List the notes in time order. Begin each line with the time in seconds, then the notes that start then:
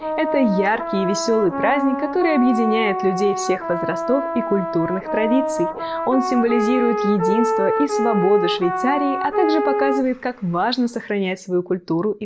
0.00 D#4
0.78 E4
1.48 C#4
2.19 F#4
3.60 E4
5.03 D#4
5.78 E4
6.10 F#4
6.48 G#4
7.19 A4
7.88 G#4
8.60 F#4
9.31 G#4